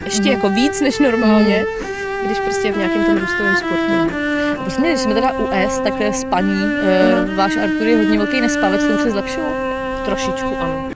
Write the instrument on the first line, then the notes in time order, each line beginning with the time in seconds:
cello
0.02 G4
0.90 A4
1.83 G4
2.72 E4
3.19 F4
3.62 E4
4.12 D4
4.56 C4
6.37 D4
7.26 D#4
8.17 D4
9.08 C4